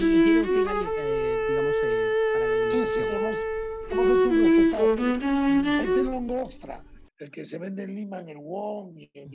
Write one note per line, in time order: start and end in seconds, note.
0.00 0.43 E4
0.44 0.65 F#4
0.66 0.85 G#4
0.85 3.89 A4
3.90 4.30 F#4
4.30 4.73 E4
4.77 4.97 A3
4.97 5.19 B3
5.21 5.64 C#4
5.64 5.84 D4
5.84 6.05 F#4